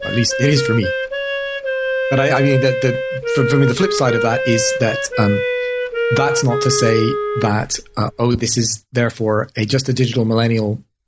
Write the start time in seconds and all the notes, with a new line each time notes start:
0.00 C#5
0.28 C5
0.54 A#4
0.81 C5
1.11 C#5
1.63 C5
3.22 A#4
3.75 G#4
4.03 A#4
4.28 C5
4.81 C#5
5.11 B4
5.91 A#4
6.47 G#4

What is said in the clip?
At least it is for me. But I, I mean, the, the, for, for, me, the flip side of that is that um, that's not to say that uh, oh, this is therefore a just a digital millennial,